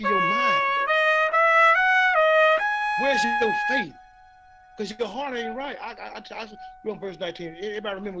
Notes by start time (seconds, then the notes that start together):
0.03 C#5
0.87 D#5
1.32 E5
1.75 F#5
2.14 D#5
2.58 G#5
3.87 F#5